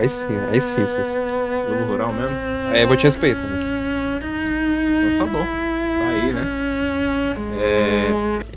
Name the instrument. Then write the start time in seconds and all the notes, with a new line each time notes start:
cello
0.00 B3
2.10 C4
3.16 C#4
4.21 D#4
5.25 E4
6.32 C#4
7.35 G#3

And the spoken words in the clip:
aí sim, aí sim, Sus. Globo Rural mesmo? Aí eu vou te respeitar. né? Então tá bom. Tá aí, né? É.